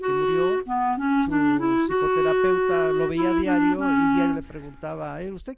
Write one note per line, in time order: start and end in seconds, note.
0.00 0.62 F#4
0.66 0.97 B3
0.97 1.28 C#4
1.28 1.59 D4
1.59 1.88 E4
1.88 3.11 F#4
3.14 3.44 E4
3.44 3.75 D4
3.76 4.38 C#4